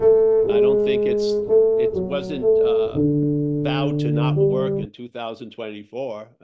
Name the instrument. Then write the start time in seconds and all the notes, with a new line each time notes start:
tuba
0.00 A3
0.47 G#3
1.48 A3
1.93 F#3
2.41 A3
2.94 D3
4.35 G3